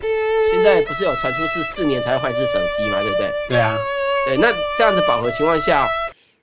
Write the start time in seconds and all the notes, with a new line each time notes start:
0.02 A4
0.85 E5
1.75 D5
3.51 C#5
4.35 D5
5.23 E5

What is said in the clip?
现在不是有传出是四年才会换一次手机嘛，对不对？对啊，对，那这样子饱和情况下，